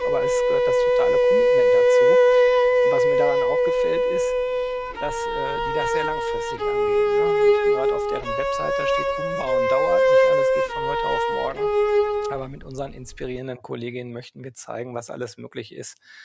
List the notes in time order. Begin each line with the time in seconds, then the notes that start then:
0.00 B4
4.95 A#4
6.57 G#4
8.24 C#5
9.46 C5
10.68 A#4
11.56 G#4